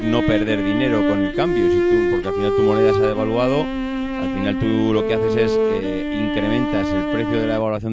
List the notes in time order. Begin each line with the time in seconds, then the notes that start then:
0.00 D#4
0.47 D4
1.33 F4
2.24 G4
3.13 C4
4.93 A3
5.82 D4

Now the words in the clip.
no perder dinero con el cambio. Si tú, porque al final tu moneda se ha devaluado, al final tú lo que haces es eh, incrementas el precio de la devaluación